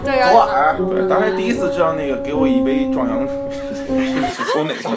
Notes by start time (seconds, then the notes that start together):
0.01 C#4
0.76 F#3
1.55 C#4
2.34 C4
3.10 C#4
3.88 C4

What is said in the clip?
对左耳对，当时第一次知道那个给我一杯壮阳水，是哪什个？